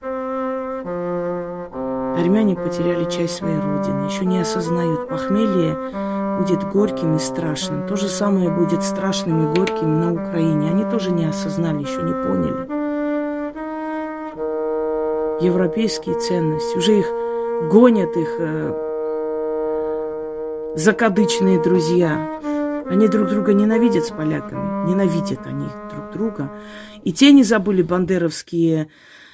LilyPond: \new Staff \with { instrumentName = "bassoon" } { \time 4/4 \tempo 4 = 71 c'4 f4 c4 f4 | g4 a8 b8 c'4 g4 | c4 fis4 g4 a4 | g2 c'4 d'4 |
dis'4 dis2 ais4~ | ais2 dis2~ | dis4 ais4 dis'8 d'8 c'4 | ais8 gis8 g4 gis2 | }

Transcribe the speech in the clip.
Армяне потеряли часть своей родины, еще не осознают. Похмелье будет горьким и страшным. То же самое будет страшным и горьким на Украине. Они тоже не осознали, еще не поняли. Европейские ценности. Уже их гонят их э, закадычные друзья. Они друг друга ненавидят с поляками. Ненавидят они друг друга. И те не забыли бандеровские